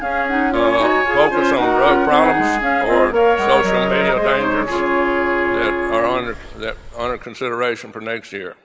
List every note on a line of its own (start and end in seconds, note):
0.00 0.78 C#4
0.00 0.29 C#4
0.00 0.53 G#4
0.00 0.26 F5
0.27 0.51 D#4
0.27 0.53 F#5
0.51 0.77 F4
0.51 1.30 C#5
0.57 1.56 G#5
0.78 1.04 D#4
0.78 1.04 F#4
1.04 1.30 F4
1.04 1.31 G#4
1.30 1.57 C#4
1.30 1.57 F4
1.30 1.56 C5
1.56 1.84 D#4
1.56 1.83 F#4
1.56 2.07 A#4
1.56 2.60 F#5
1.83 2.07 C#4
1.83 2.08 F4
2.07 2.33 C4
2.07 2.59 D#4
2.07 3.14 G#4
2.38 2.61 G#3
2.59 2.85 C#4
2.59 2.87 C#4
2.59 2.84 F5
2.84 3.11 C4
2.84 3.11 F4
2.84 3.10 D#5
3.11 3.37 A#3
3.11 4.14 A#4
3.11 3.90 C#5
3.11 3.36 F5
3.36 3.62 G#3
3.36 3.62 F#5
3.62 4.14 F#3
3.62 4.41 D#5
3.90 4.03 C5
4.04 4.15 A#4
4.15 4.67 G#3
4.15 4.38 G#4
4.15 4.66 C5
4.38 4.64 D#4
4.38 6.22 C#5
4.66 6.24 C#3
4.66 6.23 F4
4.66 6.21 G#4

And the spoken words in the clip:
uh, focus on drug problems or social media dangers that are under that under consideration for next year.